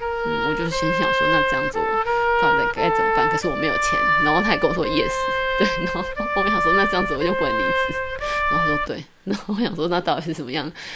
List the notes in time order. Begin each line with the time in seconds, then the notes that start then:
0.00 A#4
0.70 C5
1.73 A4
2.05 A#4
2.76 A4
3.42 D5
4.82 C5
6.15 D5
7.19 C5
8.19 D5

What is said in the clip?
嗯，我就是先想说，那这样子我到底在该怎么办？可是我没有钱，然后他还跟我说 yes，对，然后我想说，那这样子我就不能离职。然后他说对，然后我想说，那到底是什么样